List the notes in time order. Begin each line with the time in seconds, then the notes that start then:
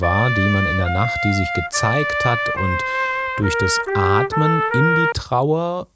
0.02 D5
0.85 F5
1.73 D5
2.56 C5
3.42 A#4
3.86 G4
4.31 A4
4.70 A#4